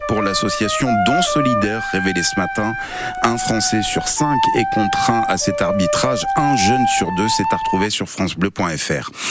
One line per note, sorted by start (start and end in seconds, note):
0.00 0.61 D5
0.61 0.82 D#5
0.85 1.26 F5
1.26 1.63 D5
1.63 2.87 G5
2.89 4.13 F#5
4.16 4.55 A5
4.55 5.38 G5
5.40 6.21 D5
6.21 7.03 G5
7.04 7.86 A5